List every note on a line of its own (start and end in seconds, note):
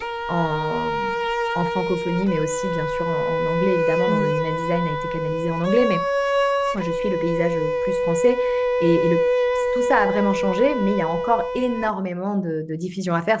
0.00 2.25 A#4
2.26 5.63 B4
5.63 6.77 C#5
6.79 11.89 B4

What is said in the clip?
en, francophonie, mais aussi, bien sûr, en, anglais, évidemment, dont le mm. human design a été canalisé en anglais, mais moi, je suis le paysage plus français et, et le tout ça a vraiment changé, mais il y a encore énormément de, diffusion à faire.